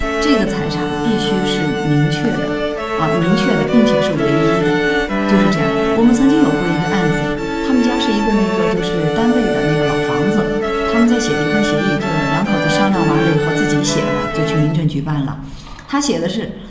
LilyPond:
<<
  \new Staff \with { instrumentName = "violin" } { \time 4/4 \tempo 4 = 130 e''4 fis''2.~ | fis''2 e''4 fis''4 | d''4 e''4 fis''4 e''4~ | e''4 fis''2. |
a''2. fis''4~ | fis''2. e''4 | fis''4. g''8 a''4 g''4 | a''8 g''8 fis''4 e''2 | }
  \new Staff \with { instrumentName = "violin" } { \time 4/4 a'1~ | a'4 d''4 cis''2 | b'4 a'2 b'4 | a'1~ |
a'2 cis''4 d''4~ | d''2. e''4 | d''2 e''4 d''4 | a'2 b'4 a'4 | }
  \new Staff \with { instrumentName = "viola" } { \time 4/4 cis'4 d'2.~ | d'4 a'2 fis'4~ | fis'4 e'4 d'8 cis'8 d'4 | cis'4 d'2. |
e'2 a'2~ | a'1~ | a'2. d'4 | e'4 d'2 cis'4 | }
  \new Staff \with { instrumentName = "cello" } { \time 4/4 a4 d2. | d'2 a4 ais4 | b4 cis'4 d'4 g4 | a4 d2 d'4 |
cis'2 a4 d'4~ | d'2. cis'4 | d'2 cis'4 b4 | cis'4 d'4 gis4 a4 | }
>>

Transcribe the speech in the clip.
这个财产必须是明确的啊，明确的，并且是唯一的。就是这样，我们曾经有过一个案子，他们家是一个那个就是单位的那个老房子，他们在写离婚协议，就是两口子商量完了以后自己写的，就去民政局办了。他写的是